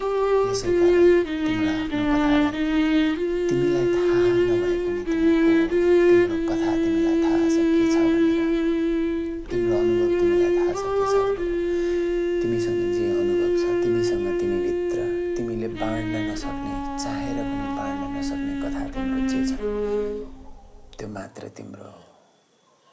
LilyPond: \new Staff \with { instrumentName = "viola" } { \time 4/4 \tempo 4 = 95 g'4 f'4 dis'4 d'4 | dis'4 f'2. | e'4 f'4 e'2~ | e'2. f'4~ |
f'4 g'4 f'2~ | f'1~ | f'4 dis'4 cis'2~ | cis'2 c'4 gis4 | }